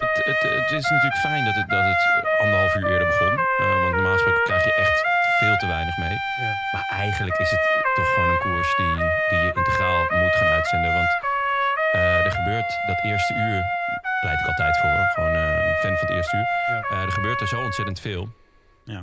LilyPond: \new Staff \with { instrumentName = "trumpet" } { \time 4/4 \tempo 4 = 107 dis''4. f''8 g''4 f''4 | dis''4 d''4 c''4 ais'4 | dis''4 f''4 g''2~ | g''4 dis''4 c''4 cis''4 |
dis''4 c''4 dis''4 f''4 | cis''4 dis''4 f''2~ | f''4 fis''4 f''4 dis''4~ | dis''4 f''4 cis''2 | }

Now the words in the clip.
Het, het, het is natuurlijk fijn dat het, dat het anderhalf uur eerder begon. Eh, want normaal gesproken krijg je echt veel te weinig mee. Ja. Maar eigenlijk is het toch gewoon een koers die, die je integraal moet gaan uitzenden. Want eh, er gebeurt dat eerste uur, pleit ik altijd voor hoor. Gewoon eh, een fan van het eerste uur. Ja. Eh, er gebeurt er zo ontzettend veel. Ja.